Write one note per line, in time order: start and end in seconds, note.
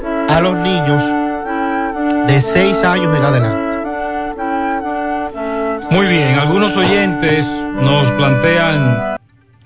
0.00 0.46 C#4
0.00 0.49 E4
0.00 7.74 A4
0.00 0.49 E5
0.46 1.42 D4
0.46 1.44 D4
0.46 1.44 F#5
1.44 1.92 C#4
1.44 1.93 E4
1.44 1.92 G5
1.92 2.41 D4
1.92 2.42 D4
1.92 2.40 F#5
2.41 2.89 A3
2.41 2.91 C#4
2.41 2.91 E5
2.91 3.36 B3
2.91 3.38 D4
2.91 3.38 D5
3.36 3.82 C#4
3.36 3.86 E4
3.36 3.84 E5
3.82 4.31 D4
3.82 4.34 D4
3.82 4.33 F#5
4.35 4.82 C#4
4.35 4.83 E4
4.35 4.80 G5
4.80 5.31 D4
4.80 5.28 F#5
5.32 5.82 A3
5.32 5.80 C#4
5.32 5.77 E5
5.77 7.72 D3
5.77 8.70 D4
5.77 7.71 F#5
7.72 9.17 G3
7.72 9.17 B4
7.72 8.73 D5
8.71 8.95 C#4
8.71 9.17 E5
8.95 9.17 B3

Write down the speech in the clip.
a los niños de 6 años en adelante. Muy bien, algunos oyentes nos plantean